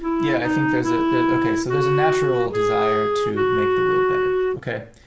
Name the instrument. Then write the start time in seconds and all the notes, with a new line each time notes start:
clarinet
0.00 E4
0.41 D#4
0.82 E4
1.66 F#4
2.50 G#4
3.33 F#4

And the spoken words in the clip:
Yeah i think there's a there, okay so there's a natural desire to make the wheel better okay?